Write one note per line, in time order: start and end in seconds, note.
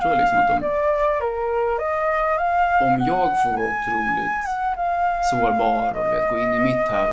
0.00 0.59 F5
0.60 1.20 D5
1.20 1.78 A#4
1.78 2.37 D#5
2.37 2.96 F5
2.98 3.56 F#5
3.56 4.45 G#5
4.45 4.74 F#5
4.76 5.94 F5
5.94 7.12 D#5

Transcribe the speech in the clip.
tror jag liksom att om om jag får vara otroligt sårbar och du vet, gå in i mitt här